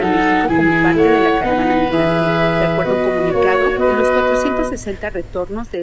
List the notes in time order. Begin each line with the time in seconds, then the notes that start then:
0.00 F#3 D#4 A4 F#5
0.47 E3 E4 G#4 G#5
0.94 A3 C#5 F#5
1.43 B3 D#4 B4
1.89 E3 G#4 E5
2.83 B3 F#4 D#5
3.30 A#3 C#5
3.76 B3 B4 D#5